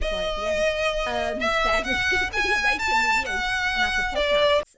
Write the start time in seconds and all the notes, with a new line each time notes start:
0.01 D#5
1.39 E5
1.84 F#5
2.32 G#5
2.78 A5
3.25 F#5
4.15 D5